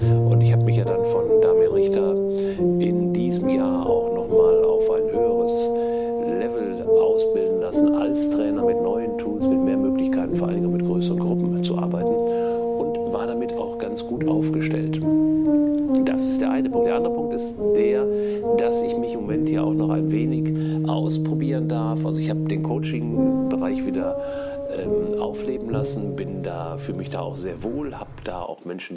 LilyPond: \new Staff \with { instrumentName = "tuba" } { \time 4/4 \tempo 4 = 70 ais,4 ais8 a8 g4 f4 | c'8 ais8 a4 ais2 | a4 d'4 ais4 c'4 | f2 ais2~ |
ais8 dis4 dis'8 d'8 c'4 ais8~ | ais8 gis4 ais4 dis4.~ | dis2. c'4 | cis'4 gis4 cis2 | }